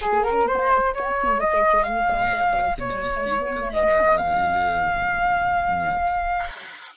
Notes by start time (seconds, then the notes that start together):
0.01 G#4
0.23 A#4
0.47 C5
0.93 C#5
1.40 D#5
1.83 F5
2.79 C#5
3.73 D#5
4.17 F5